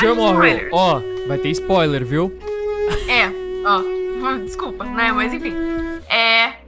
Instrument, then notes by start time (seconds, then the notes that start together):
viola
0.03 E4
0.58 F#4
2.41 G#4
3.01 F#4
4.81 B3
5.40 E4